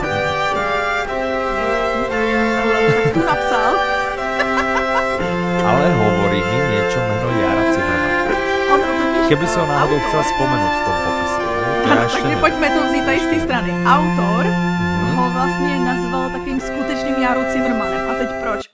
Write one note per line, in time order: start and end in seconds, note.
0.00 0.52 B3
0.00 2.10 G4
0.00 1.03 D5
0.00 0.54 G5
0.54 1.06 G#3
0.54 1.06 F5
1.07 1.57 C4
1.07 3.13 C5
1.07 2.10 E5
1.57 2.09 A#3
2.09 3.12 A3
2.09 3.12 A4
2.09 3.13 F5
3.12 4.16 B3
3.12 5.19 G4
3.12 4.17 D5
3.12 4.17 G5
4.16 5.19 C4
4.16 10.37 C5
4.16 5.19 E5
5.19 7.24 F3
5.19 7.28 A4
5.19 7.26 F5
7.24 7.76 C4
7.24 7.75 E4
7.24 9.34 G5
7.75 8.28 D4
7.75 8.27 F4
8.28 8.80 E4
8.28 8.80 G4
8.80 9.33 C4
8.80 9.32 E4
9.33 9.84 F4
9.33 12.44 F4
9.33 11.39 A5
9.86 10.35 E4
10.35 10.87 D4
10.35 12.45 D5
10.92 11.43 C4
11.39 12.46 A#3
11.39 13.46 G5
12.45 13.49 C4
12.45 13.47 E4
12.45 18.62 C5
13.47 16.59 F3
13.47 16.57 F4
13.47 16.59 A5
16.58 18.62 C4
16.58 18.62 G4
16.58 18.62 E5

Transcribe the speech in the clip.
Mm-mm. Aha, tak nic. Uh, tak tu napsal. Ale hovorí mi niečo meno Jara Zimmerman. On o totiž Keby si ho eh, náhodou autor... chcel spomenúť v tom popise. Hej? To ano, takže neviem. pojďme to vzít tady z té strany. Autor uh-huh. ho vlastně nazval takovým skutečným Jarou Zimmermanem. A teď proč?